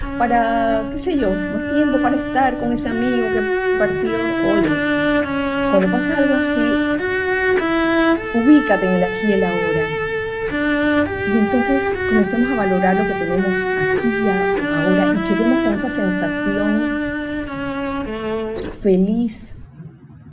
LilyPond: \new Staff \with { instrumentName = "cello" } { \time 4/4 \tempo 4 = 103 cis'2 d'2~ | d'4 fis'2 e'4 | d'4 cis'4 d'2 | fis'4 e'4 a'2~ |
a'2 d'4 g'4~ | g'8 fis'8 g'2 fis'4 | g'4 d'4 e'4 d'4~ | d'2 cis'4 a4 | }